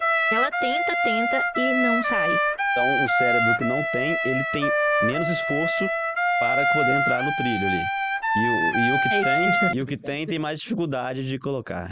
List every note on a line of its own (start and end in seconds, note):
0.00 0.51 E5
0.51 1.54 F5
1.54 2.03 E5
2.03 2.55 D5
2.58 3.07 G5
3.07 3.59 F5
3.60 4.60 E5
4.60 5.11 D5
5.13 6.15 E5
6.15 7.18 F5
7.18 8.20 G5
8.22 8.73 A5
8.73 9.22 G5
9.22 9.73 F5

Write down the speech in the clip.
ela tenta, tenta e não sai. Então, o cérebro que não tem, ele tem menos esforço para poder entrar no trilho ali. E o, e o que Ei. tem, e o que tem tem mais dificuldade de colocar.